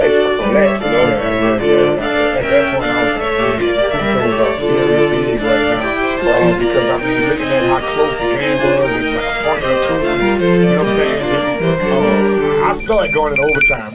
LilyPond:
<<
  \new Staff \with { instrumentName = "violin" } { \time 4/4 \tempo 4 = 150 d''4. e''8 f''4 e''4 | d''4 f''4 g''4 f''4 | e''4 d''8. e''4~ e''16 d''4~ | d''4. f''4 g''4 a''8~ |
a''8 ais''4 g''4 gis''4 ais''8~ | ais''4 gis''4 g''4 f''4 | dis''4 f''4 c''8 d''8 dis''4 | d''4 c''4 ais'4 a'4 | }
  \new Staff \with { instrumentName = "violin" } { \time 4/4 a'4 b'8 cis''8 d''4 cis''4 | a'4 d''4 e''4 d''4 | cis''4 d''4. cis''4 a'8~ | a'4. d''4. c''4~ |
c''8 d''4 ais'4 dis''4.~ | dis''8 d''8 c''4 ais'8 dis''4 d''8 | c''4. ais'8 a'4 g'4 | f'8 ais'4 a'4 g'4 fis'8 | }
  \new Staff \with { instrumentName = "viola" } { \time 4/4 fis'4 g'4 a'4. g'8 | f'4 a'4 ais'8. a'4~ a'16~ | a'8 g'8 f'8 g'16 a'16 ais'8 a'16 g'8. f'8~ | f'4. a'4 g'4 f'8~ |
f'4. dis'4. f'8 g'8~ | g'8 f'8 dis'8 f'8 g'16 gis'16 ais'4 gis'8 | g'4 f'2 ais8 c'8 | d'4 g8 d'2~ d'8 | }
  \new Staff \with { instrumentName = "cello" } { \time 4/4 d'4 g4 d4 a,4 | d4 d'4 cis'4 d'4 | a4 ais4 g8 a4 d8~ | d4. d'4 e'4 f'8 |
f16 f'16 ais4 dis'8 d'8 c'4 ais8~ | ais4 c'8 d'8 dis'4 ais4 | c'8 ais8 a8 g8 f4 g8 a8 | ais4 e8 fis8 g4 d4 | }
>>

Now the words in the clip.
ask from that? You know? Yeah, yeah, yeah. I, at that point, I was like, man, the free throws are very big right now. Right. Uh, because, I mean, looking at how close the game was and like a point or two, and you know what I'm saying? Then uh, I I saw it going in overtime,